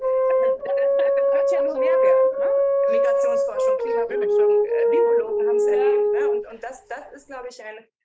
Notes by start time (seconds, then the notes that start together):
0.00 C5
0.59 C#5
1.75 C5
2.33 C#5
3.53 C5
3.79 A#4
4.09 G#4
4.67 A#4
5.27 G#4